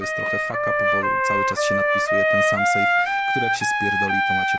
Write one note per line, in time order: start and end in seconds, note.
0.00 0.51 D#5
0.53 1.02 D5
1.02 1.54 C5
1.55 2.06 D5
2.06 2.56 D#5
2.56 3.06 F5
3.06 3.57 G5
3.59 4.08 G#5
4.08 4.58 G5